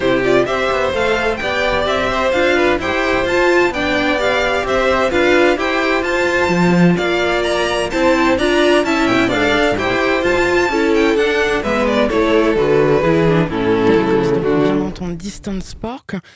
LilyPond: <<
  \new Staff \with { instrumentName = "violin" } { \time 4/4 \tempo 4 = 129 c''8 d''8 e''4 f''4 g''4 | e''4 f''4 g''4 a''4 | g''4 f''4 e''4 f''4 | g''4 a''2 f''4 |
ais''4 a''4 ais''4 a''8 g''8 | f''4 g''4 a''4. g''8 | fis''4 e''8 d''8 cis''4 b'4~ | b'4 a'2 fis'4 | }
  \new Staff \with { instrumentName = "violin" } { \time 4/4 g'4 c''2 d''4~ | d''8 c''4 b'8 c''2 | d''2 c''4 b'4 | c''2. d''4~ |
d''4 c''4 d''4 e''4 | d''4 c''2 a'4~ | a'4 b'4 a'2 | gis'4 e'2 d'4 | }
  \new Staff \with { instrumentName = "viola" } { \time 4/4 e'8 f'8 g'4 a'4 g'4~ | g'4 f'4 g'4 f'4 | d'4 g'2 f'4 | g'4 f'2.~ |
f'4 e'4 f'4 e'4 | a'4 g'4 f'4 e'4 | d'4 b4 e'4 fis'4 | e'8 d'8 cis'4 a2 | }
  \new Staff \with { instrumentName = "cello" } { \time 4/4 c4 c'8 b8 a4 b4 | c'4 d'4 e'4 f'4 | b2 c'4 d'4 | e'4 f'4 f4 ais4~ |
ais4 c'4 d'4 cis'4 | d'4 e'4 f'4 cis'4 | d'4 gis4 a4 d4 | e4 a,4 cis4 d4 | }
>>